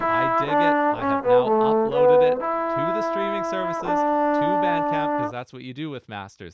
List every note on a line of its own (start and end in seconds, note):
0.00 0.47 E4
0.48 0.97 D4
0.99 1.23 C#4
1.23 1.44 B3
1.44 1.91 A3
1.91 2.40 B3
2.40 3.85 E4
3.86 5.31 D4